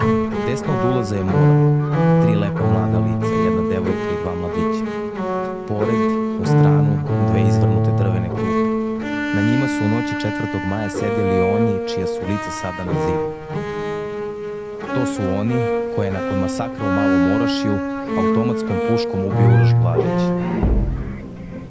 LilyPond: \new Staff \with { instrumentName = "double bass" } { \time 4/4 \tempo 4 = 93 a8 gis8 fis4 d4 e4 | a,4 a4 gis4 a8 gis8 | fis4 a4 d4 a,4~ | a,4 a4 d'2~ |
d'4 ais2 dis'4 | dis4 gis2 cis'8 c'8 | ais4 c'4 cis'2 | a4 ais4 ais,4 f4 | }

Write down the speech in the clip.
Desno od ulaza je mural, tri lepa mlada lica, jedna devojka i dva mladića. Pored, u stranu, dve izvrnute drvene klupe. Na njima su u noći 4. maja sedeli oni čija su lica sada na zidu. To su oni koje je nakon masakra u Malom Orašiju automatskom puškom ubio Uroš Blažić.